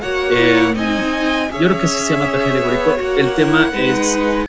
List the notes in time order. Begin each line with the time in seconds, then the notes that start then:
0.00 A#3 F#4 C#5 F#5
0.39 E4
0.73 C4 D#4 D#5 G#5
1.50 C#4 G#4 C#5 E5
2.61 B3
2.96 A#3 F#4 F#5
3.38 E4
3.72 G#3 D#4 B4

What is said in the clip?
em, yo creo que sí se llama traje alegórico. El tema es